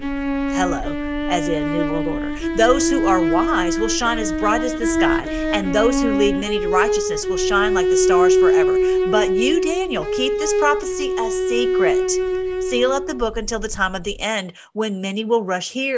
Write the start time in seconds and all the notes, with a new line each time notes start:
0.00 C#4
0.83 D4
2.41 E4
4.04 D#4
4.81 E4
5.25 D#4
5.63 C#4
6.43 G#4
7.22 F#4
10.01 G#4
10.81 F#4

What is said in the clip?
Hello as in New World Order. Those who are wise will shine as bright as the sky, and those who lead many to righteousness will shine like the stars forever. But you, Daniel, keep this prophecy a secret Seal up the book until the time of the end when many will rush here